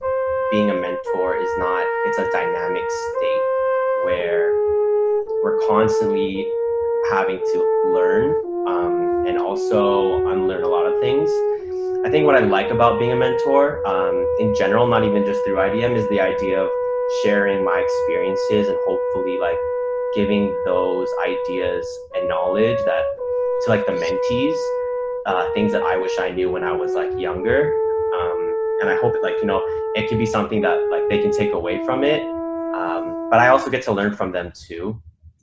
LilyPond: \new Staff \with { instrumentName = "horn" } { \time 4/4 \tempo 4 = 57 c''4 ais'2 c''4 | gis'4 a'4 ais'4 a'4 | f'4 fis'4 gis'4 fis'4 | ais'4 b'2.~ |
b'1~ | b'4 cis''4 b'2 | ais'4 fis'4 a'2~ | a'4 gis'4 e'2 | }